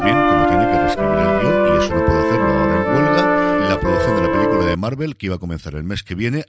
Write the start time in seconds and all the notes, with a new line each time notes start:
0.00 D4 F4 D5 F5
0.49 C5
0.94 G3 G4 B4 E5
1.39 F4 D5
1.88 A3 E4 A4 C5
2.37 G3
2.83 F3 D4 D5
3.81 E3 E4 C5
4.29 D3